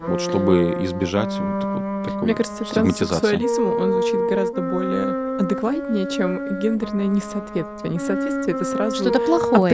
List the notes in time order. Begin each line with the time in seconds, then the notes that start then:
0.00 F3
1.13 G3
2.27 G#3
3.39 A#3
4.52 C4
5.64 C#4
6.80 G#3
7.93 C#4
8.49 C4
9.06 A#3